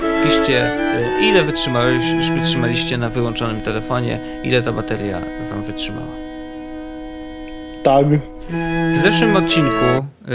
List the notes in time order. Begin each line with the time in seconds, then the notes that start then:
0.00 C#4 E4 A4 E5
0.49 D4 F#5
0.76 E4 G5
1.00 D#4 F#4 B4 A5
1.48 E4 G#5
2.02 E3
2.97 B3 D#4 F#5
8.49 E3 E4 G#5
9.47 A3 C#5 E5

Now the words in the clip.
Piszcie, y, ile wytrzymałeś, wytrzymaliście na wyłączonym telefonie, ile ta bateria wam wytrzymała. Tak. W zeszłym odcinku